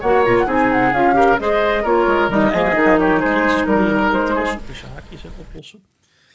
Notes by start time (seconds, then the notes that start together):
0.00 A#3 F#4 C#5 F#5
0.25 F4 A#5
0.37 F#5
0.45 C4 D#4 G#4 G#5
0.72 F#5
0.92 C#4 F4 F5
1.13 G4 A#4
1.39 G#3 G#4 C5 D#5
1.82 A#3 F4 A#4 C#5
2.06 G#3
2.29 G3 D#4 D#5
2.53 F3 A#3 G#4
2.73 D#3 D#4
2.99 G4 C#5
3.20 G#3 G#4 C5
3.65 G3 A#4
4.12 G#3 C5
4.35 G#4